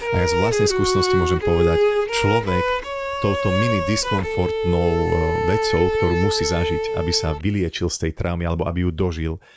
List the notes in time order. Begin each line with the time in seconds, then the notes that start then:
0.00 A#4
0.51 G#4
0.69 F#4
1.40 G#4
2.08 A#4
2.46 B4
2.83 C#5
4.02 B4
4.22 A4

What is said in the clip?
A ja z vlastnej skúsenosti môžem povedať, človek touto mini diskomfortnou e, vecou, ktorú musí zažiť, aby sa vyliečil z tej traumy alebo aby ju dožil,